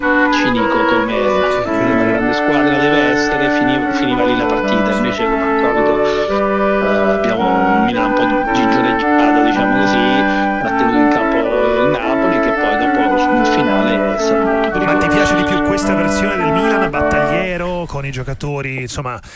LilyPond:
<<
  \new Staff \with { instrumentName = "flute" } { \time 4/4 \tempo 4 = 110 b'4 cis''4 d''4 e''4 | fis''1~ | fis''8 e''2 d''4.~ | d''8 e''4 fis''4 g''4.~ |
g''8 fis''4 g''2~ g''8 | fis''8 e''8 d''4 e''4 fis''4~ | fis''4 e''2 d''4~ | d''4 e''2 d''4 | }
  \new Staff \with { instrumentName = "oboe" } { \time 4/4 fis'8 gis'8 ais'4 b'4 a'4~ | a'2.~ a'8 b'8~ | b'4. a'2 b'8~ | b'4. ais'4 b'4 a'8~ |
a'4. b'2 a'8~ | a'4 b'4 a'2 | b'2 a'8 g'8 fis'4~ | fis'4 b'4 a'8 g'8 fis'4 | }
  \new Staff \with { instrumentName = "clarinet" } { \time 4/4 d'4 e'4 fis'4 e'4 | d'1~ | d'4. cis'4 fis'4 g'8~ | g'4. cis'4 d'4 e'8~ |
e'8 d'2. cis'8 | d'8 e'8 fis'4 e'4 d'4~ | d'2 cis'4 d'4~ | d'2 cis'4 a4 | }
  \new Staff \with { instrumentName = "bassoon" } { \time 4/4 b2. cis'4 | d'4 d4 d'4 cis'8 b8 | a8 g4 a4 d4 g8~ | g4. fis4 b4 cis'8~ |
cis'8 d'4 g2 a8 | d'8 cis'8 b4 cis'4 d'8 cis'8 | b8 a8 g4 a4 d4~ | d4 g4 a4 d4 | }
>>